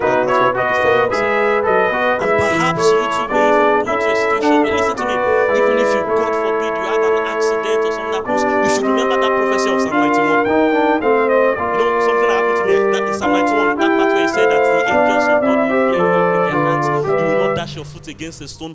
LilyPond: <<
  \new Staff \with { instrumentName = "trumpet" } { \time 4/4 \tempo 4 = 109 b'8 cis''8 dis''4 e''4 dis''4 | e''4 cis''4 d''4 e''4 | fis''8 e''8 d''2 cis''4~ | cis''2. d''4 |
dis''2 f''4 g''4 | f''8 dis''8 d''2. | f''4 g''4 f''2 | e''4 d''2 e''4 | }
  \new Staff \with { instrumentName = "horn" } { \time 4/4 fis'4 b'2.~ | b'4 a'4 gis'4 a'4~ | a'4 b'2 a'4~ | a'2. g'4~ |
g'2 ais'2 | c''4 ais'2. | b'8 a'8 g'4 c''4 d''4~ | d''8 c''4. b'8 a'8 b'4 | }
  \new Staff \with { instrumentName = "trombone" } { \time 4/4 dis'8 e'8 fis'4 gis'4 a'8 fis'8 | e'2 d'4 e'4 | d'8 e'8 fis'4 e'2~ | e'2. d'4 |
c'2 f'4 dis'8 d'8 | c'4 f'2 g'4 | f'4 e'2 d'4 | e'8 g'8 a'4 f'4 g'4 | }
  \new Staff \with { instrumentName = "tuba" } { \time 4/4 b4. ais8 gis4 fis8 b8 | gis8 e8 a4 b4 cis'4 | d'8 cis'8 b8 a8 gis4 a4~ | a2. b4 |
c'2 d'4 dis'4 | a4 ais2 g4 | d'4 e'4 a4 b4 | c'4 f4 d4 g4 | }
>>